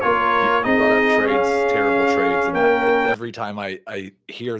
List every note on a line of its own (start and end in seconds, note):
0.00 0.65 A#3
0.00 0.62 F4
0.00 0.64 A#4
0.00 0.63 C#5
0.62 1.28 C4
0.62 1.23 D#4
0.62 2.52 G#4
0.62 1.26 D#5
1.23 3.12 C#4
1.23 2.53 C#4
1.23 2.53 F5
2.52 3.14 A#3
2.52 3.14 A#4
2.52 3.14 G5